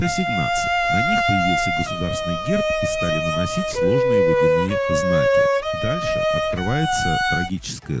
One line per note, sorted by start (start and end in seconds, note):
0.00 1.86 F5
1.86 3.73 D#5
3.74 4.68 B4
4.69 5.62 C#5
5.62 6.55 D#5
6.57 7.50 F#5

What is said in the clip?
ассигнаций. На них появился государственный герб и стали наносить сложные водяные знаки. Дальше открывается трагическая